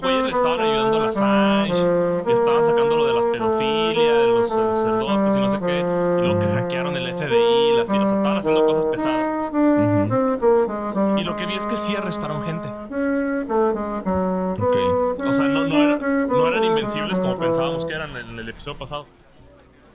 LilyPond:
\new Staff \with { instrumentName = "bassoon" } { \time 4/4 \tempo 4 = 107 c'8 b8 a4 g4 f4 | ais2 a4 ais4 | a4 g4 f2~ | f4 ais4 g4 dis4 |
dis'4 d'4 c'8 ais8 gis8 g8 | gis2. cis'4 | a8 gis8 fis4 b4 cis'4 | d'8 cis'8 b8 a8 gis8 fis8 e4 | }